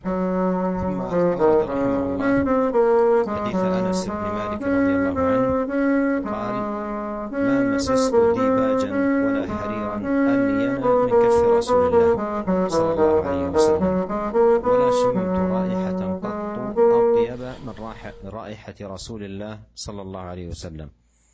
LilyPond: \new Staff \with { instrumentName = "bassoon" } { \time 4/4 \tempo 4 = 111 fis2 f8 dis8 cis4 | cis'8 c'8 ais4 gis8 fis4 gis8~ | gis8 cis'4 c'4 cis'4 gis8~ | gis4. cis'4 c'8 ais8 c'8~ |
c'8 cis'4 gis4 cis'4. | b8 ais4 b8 ais8 gis8 fis8 e8 | dis8 cis8 dis8 fis8 gis8 ais8 b4 | fis2 gis4 ais4 | }